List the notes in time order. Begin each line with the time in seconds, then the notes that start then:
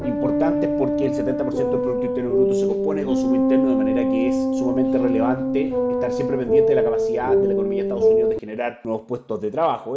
0.00 D4
1.54 B3
2.29 G3
3.04 C4
5.70 B3
6.47 A3
7.25 G3
7.98 A3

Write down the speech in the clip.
importantes porque el 70% del Producto Interno Bruto se compone de consumo interno, de manera que es sumamente relevante estar siempre pendiente de la capacidad de la economía de Estados Unidos de generar nuevos puestos de trabajo.